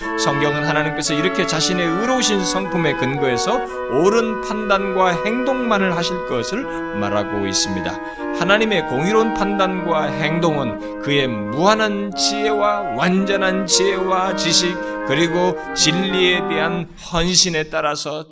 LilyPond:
<<
  \new Staff \with { instrumentName = "flute" } { \time 4/4 \tempo 4 = 114 cis''4 fis''4 e''4 fis''4~ | fis''4 gis''4 fis''4 dis''4~ | dis''1~ | dis''8 gis''2.~ gis''8~ |
gis''8 g''2 dis''4.~ | dis''8 c''2~ c''8 f''4~ | f''4 dis''4 cis''4 dis''8 cis''8 | c''4 ais'4 gis'4 g'4 | }
  \new Staff \with { instrumentName = "oboe" } { \time 4/4 a'2 cis''4 d''4~ | d''8 cis''8 b'4 cis''4 b'4~ | b'1~ | b'2.~ b'8 ais'8~ |
ais'1~ | ais'8 gis'2.~ gis'8~ | gis'2 ais'2~ | ais'8 gis'4 g'4 f'16 dis'16 d'4 | }
  \new Staff \with { instrumentName = "clarinet" } { \time 4/4 e'4 d'4 a'2 | d'4 e'4 fis'2~ | fis'1~ | fis'8 e'2. f'8~ |
f'8 dis'2.~ dis'8~ | dis'2. cis'4~ | cis'4 dis'4 f'4 dis'4~ | dis'4.~ dis'16 cis'16 c'8 d'16 c'16 b4 | }
  \new Staff \with { instrumentName = "bassoon" } { \time 4/4 a4 d'4 cis'4 d'8 cis'8 | b2 ais4 b4~ | b1~ | b8 e4 e'4 dis'4 d'8~ |
d'8 dis'2 g4.~ | g8 gis2~ gis8 cis4 | cis'4 c'4 ais8 gis8 g4 | gis4 dis4 f4 g4 | }
>>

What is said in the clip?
성경은 하나님께서 이렇게 자신의 의로우신 성품에 근거해서 옳은 판단과 행동만을 하실 것을 말하고 있습니다. 하나님의 공의로운 판단과 행동은 그의 무한한 지혜와 완전한 지혜와 지식 그리고 진리에 대한 헌신에 따라서